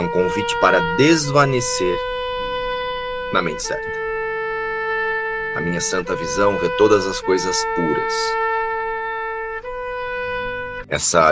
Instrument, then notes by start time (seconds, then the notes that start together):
oboe
0.00 A#4
1.23 B4
3.63 A4
6.05 B4
7.22 A4
9.63 B4